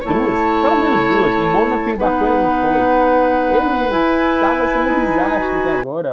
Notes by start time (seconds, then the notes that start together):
0.00 A3 E4 C#5 A5
1.97 B3 D#4 B4 F#5
3.90 E4 G#5
4.86 D#4
5.37 F#4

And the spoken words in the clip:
Duas? Pelo menos duas. Em Mônaco e em Baku ele não foi. Ele estava sendo um desastre até agora.